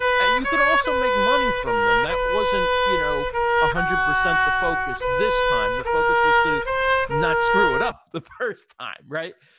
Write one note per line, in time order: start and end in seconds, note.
0.00 0.40 B4
0.44 0.84 C#5
0.84 1.66 B4
1.66 2.07 A#4
2.08 3.33 B4
3.33 3.75 A#4
3.75 5.00 F#4
5.00 5.83 B4
5.84 6.65 A#4
6.65 7.07 C5
7.09 7.92 A#4